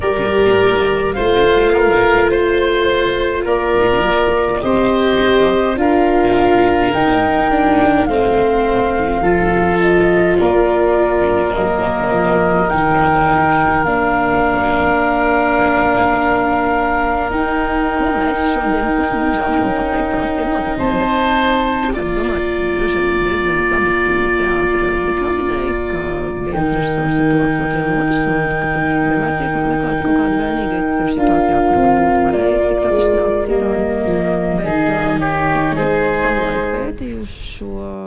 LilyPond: <<
  \new Staff \with { instrumentName = "flute" } { \time 4/4 \tempo 4 = 52 d''4 f''4 c''4 d''4 | dis''4 f''4 g''4 f''4~ | f''8 dis''8 d''4 dis''4 g''4 | f''2. g''4~ |
g''2 a''4 ais''4~ | ais''2. g''4~ | g''2. f''4 | d''4 dis''4. cis''8 c''4 | }
  \new Staff \with { instrumentName = "oboe" } { \time 4/4 ais'4 c''8 ais'8 c''4 ais'4 | c''4 ais'2 c''4 | a'4 ais'2.~ | ais'1~ |
ais'2 c''4 d''4~ | d''2. ais'4~ | ais'1~ | ais'2 gis'8 g'8 gis'4 | }
  \new Staff \with { instrumentName = "viola" } { \time 4/4 g'4 f'2. | g'4 f'4 dis'8 d'8 c'4 | f'2 ais4 dis'4 | d'2. dis'4~ |
dis'2. f'4~ | f'2. dis'4~ | dis'2. f'4~ | f'4 ais4 dis'2 | }
  \new Staff \with { instrumentName = "tuba" } { \time 4/4 g4 a2 ais4 | c'4 d'4 dis'4 a4 | f4 ais4 fis8 f8 dis4 | ais2. dis'4~ |
dis'4 cis'4 c'4 ais4~ | ais2. dis4~ | dis2 dis'4 d'8 c'8 | ais8 gis8 g8 f8 dis4 gis4 | }
>>